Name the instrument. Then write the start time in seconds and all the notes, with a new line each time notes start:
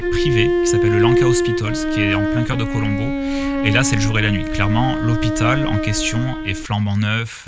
viola
0.00 F4
1.64 D#4
2.51 C#4
4.14 D#4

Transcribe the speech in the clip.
privé qui s'appelle le Lanka Hospitals, qui est en plein cœur de Colombo. Et là, c'est le jour et la nuit. Clairement, l'hôpital en question est flambant neuf.